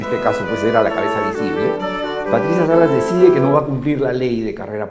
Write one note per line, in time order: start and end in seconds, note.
0.00 0.91 G#3
0.00 0.46 B3
0.00 0.89 B4
0.00 0.45 E5
0.45 1.35 E4
0.45 0.87 D5
0.87 1.36 A3
0.87 1.34 A4
0.87 1.32 C#5
1.34 1.58 D3
1.34 2.69 D4
1.34 1.55 F#4
1.34 1.79 A4
1.55 1.78 E3
1.55 1.78 G4
1.78 2.01 F#3
1.78 2.03 A4
1.78 2.24 D5
2.02 2.24 D3
2.02 2.25 F#4
2.25 2.69 G3
2.25 2.70 G4
2.25 2.68 B4
2.68 3.14 A3
2.68 3.14 C4
2.68 3.61 E4
2.68 3.13 A4
3.15 3.62 E3
3.15 3.63 B3
3.15 3.61 G4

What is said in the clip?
este caso pues era la cabeza visible. Patricia Salas decide que no va a cumplir la ley de carrera